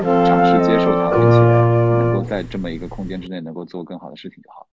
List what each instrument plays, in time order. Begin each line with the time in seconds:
0.00 double bass F3, saxophone C4, clarinet A4, flute F5
0.58 flute D#5
0.84 flute D5
1.11 double bass A#2, saxophone A#3, clarinet F4